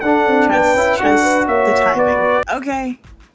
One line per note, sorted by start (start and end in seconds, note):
0.00 0.26 D4
0.00 0.76 D4
0.00 0.50 A4
0.00 0.48 F#5
0.26 0.50 C4
0.51 0.74 B3
0.51 1.00 B4
0.51 0.97 G5
0.74 0.98 C#4
0.74 0.99 E4
0.97 1.47 D4
0.97 2.43 F#4
0.97 1.22 A4
0.97 1.45 F#5
1.22 1.46 B4
1.47 1.94 A#3
1.47 1.96 C#5
1.47 1.96 E5
1.94 2.42 B3
1.94 2.43 B4
1.94 2.43 D5